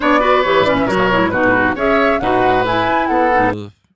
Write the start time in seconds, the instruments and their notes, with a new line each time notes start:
0.00 bassoon B3, clarinet D4, oboe C#5, flute D5
0.20 clarinet F#4, oboe B4
0.42 bassoon E3, clarinet G4, flute C#5
0.63 clarinet C#4, flute D5
0.79 oboe A#4, flute E5
0.87 bassoon F#3, clarinet F#4, flute C#5
1.12 clarinet E4
1.29 bassoon B2, clarinet D#4, oboe F#4, flute B4
1.75 bassoon C#4, clarinet G#4, oboe C#5, flute E5
2.19 bassoon D#4, clarinet F#4, oboe B4, flute F#5
2.65 bassoon E4, clarinet E4, flute G#5
3.06 bassoon B3, oboe A4, flute F#5
3.32 clarinet D#4